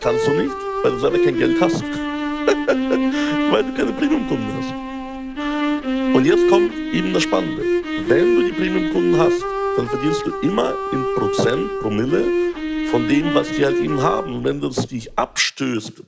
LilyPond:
\new Staff \with { instrumentName = "viola" } { \time 4/4 \tempo 4 = 134 a'4 g'4. f'8 e'4 | d'2 c'4 d'4 | c'1 | d'4 c'4 f'4 dis'4~ |
dis'4 f'8 dis'8 f'4 dis'4 | f'4 g'4 gis'4 g'4~ | g'2. f'4 | dis'4. d'8 dis'8 f'8 g'4 | }